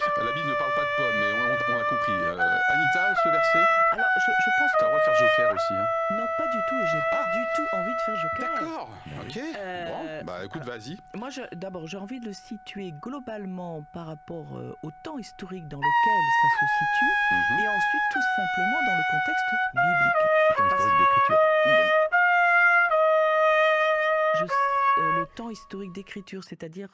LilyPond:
\new Staff \with { instrumentName = "trumpet" } { \time 4/4 \tempo 4 = 76 d''2. fis''4 | e''4 fis''4 dis''4 e''4~ | e''2. fis''4~ | fis''1~ |
fis''1 | ais''4 gis''2 fis''4~ | fis''4 f''8 dis''8 cis''4 dis''4 | f''4 dis''2 cis''4 | }